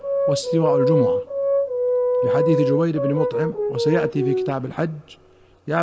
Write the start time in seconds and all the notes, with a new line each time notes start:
0.00 C#5
0.43 B4
1.27 C#5
1.67 B4
2.94 C#5
3.13 B4
3.31 A#4
3.54 G#4
3.73 A#4
4.14 F#4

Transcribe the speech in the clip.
واستواء الجمعة. لحديث جبير بن مطعم وسيأتي في كتاب الحج يا